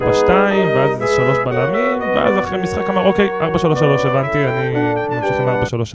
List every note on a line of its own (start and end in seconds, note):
0.00 0.50 G#3
0.00 0.50 B3
0.00 0.50 D#4
0.00 0.49 G#4
0.49 0.98 G3
0.49 1.00 D#4
0.49 0.98 A#4
0.49 0.99 D#5
0.98 1.47 G#3
0.98 1.49 G#4
0.98 1.47 B4
0.98 1.49 E5
1.49 1.99 A#3
1.49 4.17 F#4
1.49 1.98 C#5
1.49 1.72 F#5
1.72 1.97 E5
1.99 2.49 B3
1.99 2.50 B4
1.99 2.24 D#5
2.24 2.46 D5
2.46 3.70 F#3
2.46 3.70 C#5
2.52 3.73 A#4
3.70 3.94 B3
3.70 4.23 B4
3.70 4.22 D5
3.94 4.69 C#4
4.17 4.66 E4
4.17 4.46 E5
4.24 5.22 A4
4.46 4.71 G5
4.73 5.21 D4
4.73 5.69 D4
4.73 4.96 F#5
4.96 5.08 G5
5.10 5.21 A5
5.21 5.69 G3
5.21 5.69 B4
5.21 5.46 G5
5.46 5.69 F#5